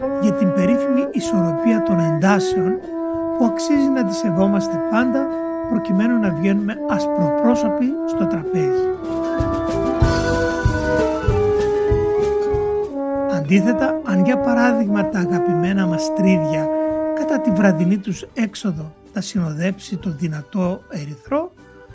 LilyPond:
\new Staff \with { instrumentName = "horn" } { \time 4/4 \tempo 4 = 107 cis'2 e'2 | fis'4 e'2.~ | e'1 | d'2 e'4 fis'4 |
e'2. dis'4 | gis'2. cis'4 | dis'4 cis'4. dis'8 f'4 | dis'1 | }